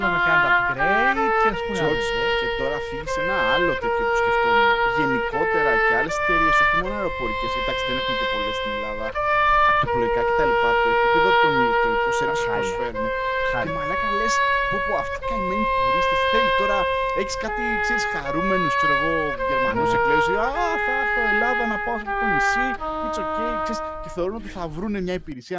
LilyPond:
\new Staff \with { instrumentName = "oboe" } { \time 4/4 \tempo 4 = 79 f'4 g'8 a'8 ais'2 | c''4 ais'2 a'4 | d''4 c''2. | d''4 ais'2.~ |
ais'4 c''4 cis''2 | c''2. gis'4 | cis''4. c''8 ais'4 gis'4~ | gis'4 g'4 dis'2 | }